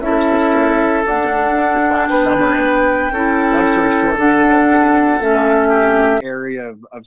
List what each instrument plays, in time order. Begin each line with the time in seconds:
0.00 bassoon C#4, clarinet E4, oboe A4, flute E5
1.05 clarinet D4, bassoon D4, flute F#5
2.07 bassoon B3, oboe B4, flute G5
3.11 bassoon C#4, clarinet E4, oboe A4
4.16 clarinet D4, bassoon D4, flute F#5
5.19 bassoon A3, clarinet C#4, flute E5
5.68 oboe G4